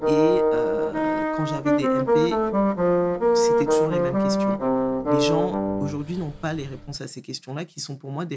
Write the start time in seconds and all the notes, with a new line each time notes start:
0.00 D#3
0.92 D#4
1.64 D4
1.81 C4
2.06 A#3
2.29 A3
2.51 G3
2.76 F3
3.19 A#3
3.66 D#3
3.89 F3
4.12 G3
4.58 C3
5.03 D3
5.48 G2